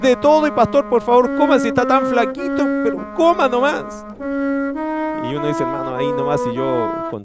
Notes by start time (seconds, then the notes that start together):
0.00 G#3
1.20 C#4
1.74 C4
2.36 C#4
2.95 G#3
4.19 C#4
4.74 D#4
5.34 E4
5.93 B3
6.55 E4